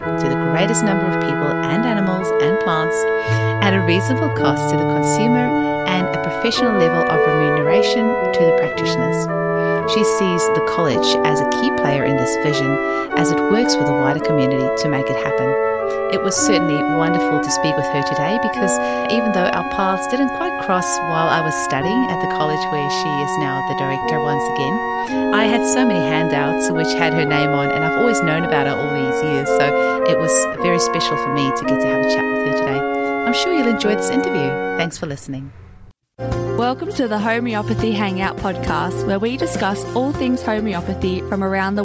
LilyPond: <<
  \new Staff \with { instrumentName = "trumpet" } { \time 4/4 \tempo 4 = 55 b'2 cis''2 | fis''2 d''4 e''4~ | e''8 d''8 cis''4 d''4 e''4 | fis''4 e''2 fis''4 |
a''4 gis''2. | ais''2. gis''4~ | gis''8 fis''8 f''4 fis''4 f''8 dis''8 | cis''4 dis''4 f''4 fis''4 | }
  \new Staff \with { instrumentName = "horn" } { \time 4/4 gis'2 a'2~ | a'2 b'2 | a'8 gis'8 a'4 g'8 fis'8 e'4 | a'8 b'8 cis''2~ cis''8 b'8 |
cis''4 d''4 cis''2~ | cis''2. gis'4~ | gis'2 ais'4 c''4 | ais'4 gis'2 ais'4 | }
  \new Staff \with { instrumentName = "trombone" } { \time 4/4 e'1 | d'4. e'8 fis'4 b4 | e'2 d'4 a'8 g'8 | fis'8 d'8 e'4 a'8 g'8 fis'4~ |
fis'2. f'4 | fis'2. dis'4~ | dis'4 cis'2 c'4 | f'4 dis'4 cis'2 | }
  \new Staff \with { instrumentName = "tuba" } { \time 4/4 e2 a4 a,4 | d4 d'8 cis'8 b8 a8 gis8 fis8 | e4 a4 b4 cis'4 | d'4 a2 d'4 |
cis'4 b4 cis'2 | fis2 ais4 c'4~ | c'4 cis'4 ais4 a4 | ais4 c'4 cis'4 fis4 | }
>>